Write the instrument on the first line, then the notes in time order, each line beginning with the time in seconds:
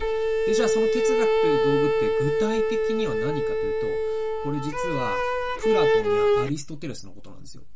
violin
0.00 A4
4.71 B4
5.61 A4
6.04 G#4